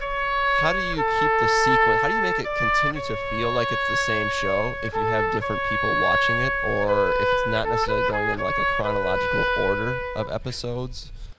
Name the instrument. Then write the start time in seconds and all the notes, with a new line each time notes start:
oboe
0.00 C#5
0.96 A4
2.43 D5
2.94 C#5
4.92 A4
5.41 C#5
6.87 B4
7.64 A4
7.87 B4
8.12 G#4
8.37 C#5
8.83 B4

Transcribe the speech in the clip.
how do you keep the sequence? How do you make it continue to feel like it's the same show if you have different people watching it, or if it's not necessarily going in like a chronological order of episodes?